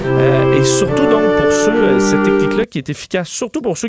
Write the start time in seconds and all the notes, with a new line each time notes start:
0.00 C3 E4 G4 C5
0.87 F#3 D4 A4 D5
1.74 G3 G4 A#4